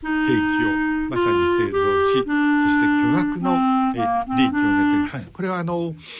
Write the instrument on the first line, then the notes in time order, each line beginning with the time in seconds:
clarinet
0.02 D#4
1.12 F4
1.70 G4
2.25 D4
3.40 C4
3.95 A#3
4.26 C4
4.51 D4